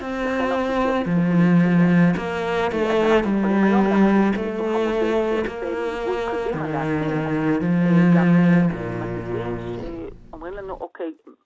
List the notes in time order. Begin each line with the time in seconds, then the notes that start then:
0.00 C4
1.05 F3
2.17 A#3
2.71 A3
3.23 G3
4.35 A3
5.46 A#3
6.54 D#3
7.61 F3
8.72 A#2